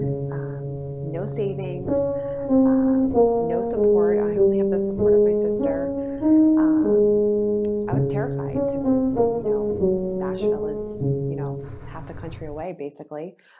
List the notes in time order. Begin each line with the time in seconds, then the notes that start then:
0.00 C#3
1.87 C#4
2.48 C4
3.13 A#3
3.75 G#3
4.35 G3
4.98 G#3
5.59 C#4
6.21 D#4
6.82 G#3
7.91 C#3
8.54 C#4
8.84 C4
9.16 A#3
9.43 G#3
9.80 F#3
10.40 G#3
11.00 C#3